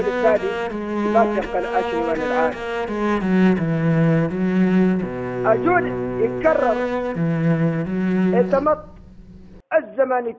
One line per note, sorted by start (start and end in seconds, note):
0.00 0.36 B3
0.36 0.70 A#3
0.70 1.42 G#3
1.44 2.16 A#3
2.16 2.52 B3
2.53 2.88 A#3
2.88 3.20 G#3
3.20 3.56 F#3
3.58 4.30 E3
4.30 5.01 F#3
5.02 6.44 B2
6.44 7.15 B3
7.15 7.85 E3
7.85 8.56 F#3